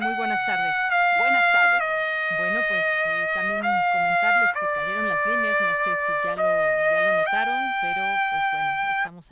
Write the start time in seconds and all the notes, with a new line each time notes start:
0.00 F#5
0.90 F5
1.80 D#5
3.62 F5
4.55 D5
6.37 D#5
7.25 G5